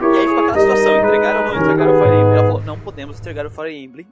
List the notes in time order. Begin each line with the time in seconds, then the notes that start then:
0.00 E4 G4 A#4 C#5
0.25 G#4
0.53 G3 D#4 A#4 D#5
1.00 G#3 G#4 B4
1.52 D#3 C#4 G4 A#4
1.78 B3 G#4
2.03 G#2 D#4